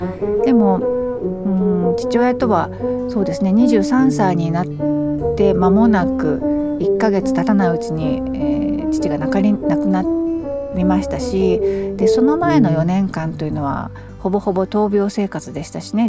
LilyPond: \new Staff \with { instrumentName = "tuba" } { \time 4/4 \tempo 4 = 150 fis8 gis8 ais4 b4 fis4 | gis8 ais8 b4 fis4 b4 | cis'4 d'4 d2 | d'4 ais8 a8 g4 c'4 |
d'4 g4 c'4 ais4 | c'4 d'4 dis'8 d'8 c'4 | d'4 e'4 cis'4 d'8 cis'8 | b8 a8 g4 a4 d4 | }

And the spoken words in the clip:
でもうん父親とは そうですね23歳になっ て間もなく 1ヶ月経たないうちに、えー、父が亡くなり ましたし でその前の4年間というのはほぼほぼ闘病生活でしたしね。